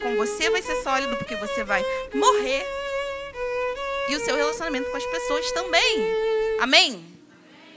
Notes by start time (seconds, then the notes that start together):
0.00 G#4
0.41 A4
0.63 B4
0.85 C#5
1.26 D#5
1.45 C#5
1.66 C5
2.11 G#4
2.49 C#5
3.33 B4
3.75 C#5
4.16 A#4
4.61 B4
5.81 A4